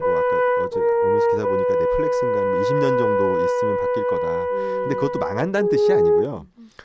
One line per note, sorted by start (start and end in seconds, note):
0.00 0.70 B4
0.71 1.41 A#4
1.41 5.52 B4
5.57 6.25 G#4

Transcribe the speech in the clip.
뭐 아까 어제 오면서 기사 보니까 넷플릭스인가 뭐 20년 정도 있으면 바뀔 거다. 음. 근데 그것도 망한다는 뜻이 아니고요.